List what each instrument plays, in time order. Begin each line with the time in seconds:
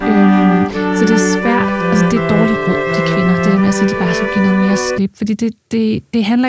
0.00 cello G3, clarinet B3, violin D4, trumpet G4
0.72 cello F#3, clarinet D4, violin A4, trumpet D5
1.41 cello G3, clarinet G4, violin B4
1.79 cello F3
2.14 cello E3, violin C5, trumpet E5
2.50 cello D3
2.86 cello E3
3.24 cello F3
3.56 cello G3, violin B4, trumpet D5
3.94 cello A3
4.29 cello B3
4.64 clarinet F#4